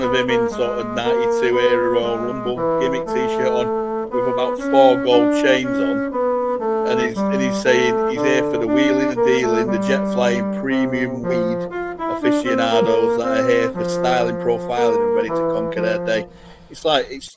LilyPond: \new Staff \with { instrumentName = "bassoon" } { \time 4/4 \tempo 4 = 118 b8 ais8 gis4 ais4 b4 | gis4 e4 a2 | b4 cis'4 d'4 cis'4 | b4 a4 g4 a4 |
d4 d'4 ais8 a8 g4~ | g4 c4 f4 f'8 e'8 | d'8 c'8 ais4 c'4 f4~ | f4 ais4 e4 f4 | }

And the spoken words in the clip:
of him in sort of 92 era Royal Rumble gimmick t-shirt on with about four gold chains on. And he's and he's saying he's here for the wheeling and dealing, the jet flying premium weed aficionados that are here for styling, profiling, and ready to conquer their day. It's like it's